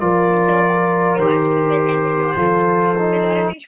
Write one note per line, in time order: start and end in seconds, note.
0.00 1.17 F3
0.00 1.18 F4
0.00 2.36 A#4
0.00 1.18 D5
1.17 2.35 D#3
1.17 2.36 G4
1.17 3.53 C5
2.35 3.53 F3
2.35 2.95 F4
2.35 3.53 A4
2.98 3.53 D#4